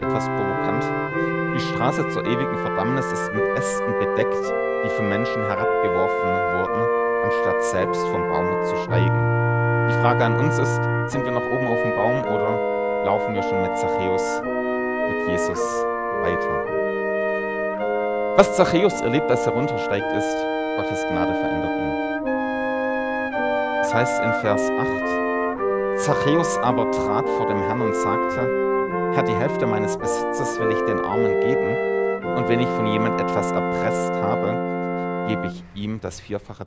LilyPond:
<<
  \new Staff \with { instrumentName = "trumpet" } { \time 4/4 \tempo 4 = 54 c''2 d''2 | e''4 f''4 d''4 c''4 | ais'2 dis''4 f''4~ | f''4 dis''4 d''4 dis''4 |
f''2 g''2 | gis''4 g''8 f''8 dis''4 d''4 | c''2. d''4 | e''4 f''2. | }
  \new Staff \with { instrumentName = "horn" } { \time 4/4 g'4 c''2 b'4 | c''2 ais'4 a'4 | f'2 fis'4 b'4 | ais'4 fis'8 gis'8 ais'2 |
c''4 ais'2. | c''4 d''4 g'8 a'8 b'4 | g'4 f'8 g'8 a'8 g'8 f'4 | g'4 a'2. | }
  \new Staff \with { instrumentName = "trombone" } { \time 4/4 e'4 g'4 a'4 g'4~ | g'4 f'2~ f'8 dis'8 | d'2 dis'2 | d'4 dis'4 f'4 dis'4~ |
dis'4 d'4 dis'2~ | dis'4 d'4 dis'8 f'8 g'8 f'8 | dis'8 d'8 c'4 f'8 dis'8 d'8 c'8 | ais4 c'2. | }
  \new Staff \with { instrumentName = "tuba" } { \time 4/4 c8 d8 e4 f4 g4 | ais4 a4 ais4 f4 | ais,2 b8 ais8 gis4 | ais4 b4 ais8 gis8 g4 |
gis4 ais4 dis'4 d'4 | c'4 b4 c'4 g4 | c'8 ais8 a8 g8 f4 ais8 a8 | g4 f2. | }
>>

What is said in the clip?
etwas provokant. Die Straße zur ewigen Verdammnis ist mit Ästen bedeckt, die von Menschen herabgeworfen wurden, anstatt selbst vom Baum zu steigen. Die Frage an uns ist, sind wir noch oben auf dem Baum oder laufen wir schon mit Zachäus, mit Jesus weiter? Was Zachäus erlebt, als er runtersteigt, ist, Gottes Gnade verändert ihn. Das heißt in Vers 8, Zachäus aber trat vor dem Herrn und sagte, Herr, die Hälfte meines Besitzes will ich den Armen geben, und wenn ich von jemand etwas erpresst habe, gebe ich ihm das Vierfache